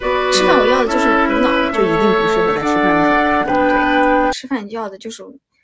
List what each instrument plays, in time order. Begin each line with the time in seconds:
0.00 bassoon B3, clarinet F#4, oboe B4, flute D5
0.84 bassoon C#4, clarinet E4, oboe A4, flute E5
1.28 oboe B4
1.72 bassoon A3, clarinet A4, oboe C#5
2.60 bassoon D4, oboe D5, flute F#5
3.45 bassoon B3, clarinet D4, oboe B4, flute G5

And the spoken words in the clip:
就是吃饭我要的就是无脑嘛，就一定不适合在吃饭的时候看的。对我吃饭要的就是